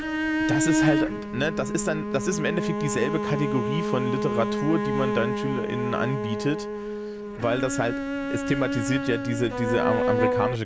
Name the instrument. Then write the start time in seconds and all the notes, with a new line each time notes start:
cello
0.00 D#4
1.08 G#3
7.40 C#4
9.50 B3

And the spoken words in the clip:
das ist halt, ne, das ist dann, das ist im Endeffekt dieselbe Kategorie von Literatur, die man dann SchülerInnen anbietet, weil das halt, es thematisiert ja diese, diese amerikanische